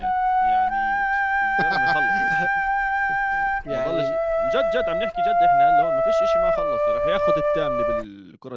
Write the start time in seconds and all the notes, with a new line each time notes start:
0.00 F#5
0.69 G5
3.66 E5
5.13 F5
5.82 E5
6.56 D5